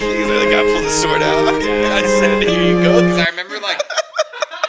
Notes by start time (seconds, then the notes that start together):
0.00 G#3 D#4 G#4 C5
0.81 D#3 A#4
1.23 G4
1.61 G#3 G#4 C5
2.03 G3
2.44 F3 F4 D5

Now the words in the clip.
He's like, the guy pulled the sword out. Yeah, I I, said, that. here you go. Because I remember like.